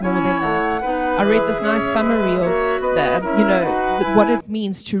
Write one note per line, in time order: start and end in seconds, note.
0.00 0.41 C#4
0.00 0.80 E4
0.00 0.81 C#5
0.00 0.39 G#5
0.39 0.82 A3
0.39 1.19 F#5
0.81 1.20 B3
0.81 1.22 D#4
0.81 1.61 B4
1.20 1.59 E3
1.20 2.42 G#4
1.20 2.81 E5
1.59 1.99 C#4
1.59 1.98 C#5
1.98 2.43 G#3
1.98 2.38 B4
2.42 2.79 A#3
2.42 3.20 F#4
2.42 2.81 C#5
2.79 3.19 B3
2.79 3.20 B4
2.79 3.21 D#5
3.20 3.62 C#4
3.20 3.60 E4
3.20 3.59 A#4
3.20 3.61 E5
3.59 4.02 D#4
3.59 4.01 F#4
3.59 4.39 B4
3.59 4.00 F#5
4.00 4.41 E4
4.00 4.40 G#5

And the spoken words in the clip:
more than that. I read this nice summary of the, um, you know, the, what it means to